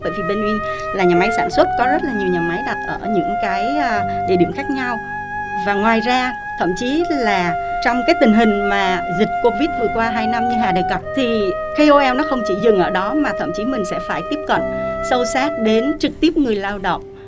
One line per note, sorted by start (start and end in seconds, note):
0.00 0.98 D#5
0.98 1.48 F5
1.50 1.98 F#5
1.98 2.98 G#5
3.02 4.50 F5
4.50 6.99 G#5
6.99 9.99 F5
10.00 11.00 F#5
11.02 14.48 D#5
14.48 15.98 E5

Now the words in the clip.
Bởi vì bên Uyên là nhà máy sản xuất, có rất là nhiều nhà máy đặt ở những cái à, địa điểm khác nhau. Và ngoài ra thậm chí là trong cái tình hình mà dịch Covid vừa qua 2 năm như Hà đề cập thì KOL nó không chỉ dừng ở đó mà thậm chí mình sẽ phải tiếp cận sâu sát đến trực tiếp người lao động